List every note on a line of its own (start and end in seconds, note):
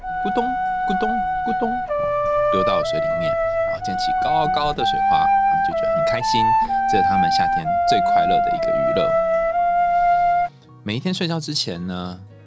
0.00 1.88 F#5
1.88 2.82 D5
2.82 3.77 E5
3.78 4.74 F#5
4.77 5.71 G5
5.71 6.19 E5
6.19 6.67 A5
6.67 7.62 G5
7.63 8.58 F5
8.58 9.52 E5
9.52 10.47 F5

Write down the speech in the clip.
咕咚咕咚咕咚啊溜到水里面，然后溅起高高的水花，他们就觉得很开心。这是他们夏天最快乐的一个娱乐。每一天睡觉之前呢，